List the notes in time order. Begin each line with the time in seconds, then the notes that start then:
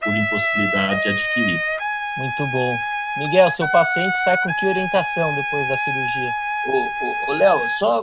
0.01 E5
0.88 D#5
1.78 G#5
3.60 F#5
4.47 G#5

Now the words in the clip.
por impossibilidade de adquirir. Muito bom. Miguel, seu paciente sai com que orientação depois da cirurgia? O, Léo, só